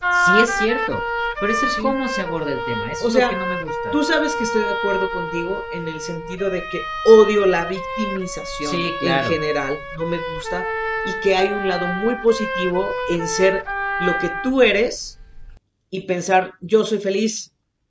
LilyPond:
\new Staff \with { instrumentName = "oboe" } { \time 4/4 \tempo 4 = 132 f'4 g'8 a'8 ais'4 d''4 | c''4 ais'2 c''4 | ais'1~ | ais'2 dis''2~ |
dis''4 c''4 cis''2~ | cis''2 b'4 a'4~ | a'4 g'2 c''4 | b'4 a'4 g'2 | }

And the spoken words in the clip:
Sí es cierto, pero es el Sí. cómo se aborda el tema. Eso O es sea, lo que no me gusta. tú sabes que estoy de acuerdo contigo en el sentido de que odio la victimización Sí, claro. en general, no me gusta, y que hay un lado muy positivo en ser lo que tú eres y pensar, yo soy feliz,